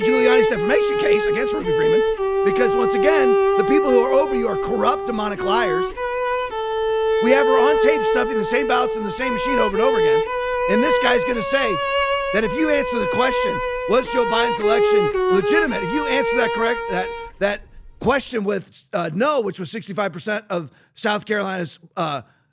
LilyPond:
\new Staff \with { instrumentName = "violin" } { \time 4/4 \tempo 4 = 111 a'4 gis'2 a'4 | g'1~ | g'2 fis'4 b'4 | a'1~ |
a'4 b'4 a'4 b'4~ | b'4 cis''2 b'4~ | b'2 ais'4 gis'4 | fis'8 gis'8 ais'2. | }